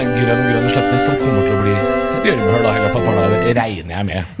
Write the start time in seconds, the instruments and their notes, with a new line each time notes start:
0.00 tuba B3, cello D4, viola G4, violin G5
0.60 violin F5
1.19 tuba C4, cello C4, violin E5
1.79 tuba B3
2.37 tuba A3, viola C5, violin F5
2.95 tuba F3, viola A4, violin E5